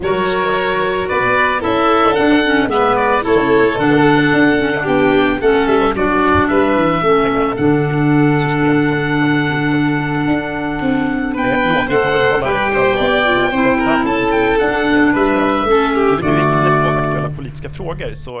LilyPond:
<<
  \new Staff \with { instrumentName = "oboe" } { \time 4/4 \tempo 4 = 111 cis''2 d''4 e''4 | fis''4 e''8 d''8 cis''4 fis''4~ | fis''4 g''4 fis''8 e''8 d''4 | e''2 fis''2~ |
fis''1~ | fis''4 g''4 fis''4 g''4~ | g''2 a''8 g''8 fis''4 | e''2 d''2 | }
  \new Staff \with { instrumentName = "violin" } { \time 4/4 ais'2 b'4 a'4~ | a'4 b'4 a'2~ | a'4 g'4 a'4 fis'4 | b'4 a'2.~ |
a'1~ | a'4 b'4 c''4 b'8 c''8 | d''4 c''8 ais'8 a'2 | b'4 a'8 g'8 fis'2 | }
  \new Staff \with { instrumentName = "clarinet" } { \time 4/4 fis'2. e'4 | d'8 cis'8 b4 e'4 d'4~ | d'8 cis'16 d'4~ d'16 cis'4 d'4~ | d'4 cis'4 d'2~ |
d'1~ | d'2 a'4 g'4~ | g'8 f'8 e'2 d'4~ | d'4 cis'4 a2 | }
  \new Staff \with { instrumentName = "tuba" } { \time 4/4 fis2 b4 cis'4 | d'4 gis4 a4 d4 | d'4 b4 a8 g8 fis4 | g8 e8 a4 d2~ |
d2. d'4 | c'4 b4 a4 g4 | b4 c'4 cis'4 d'4 | g4 a4 d2 | }
>>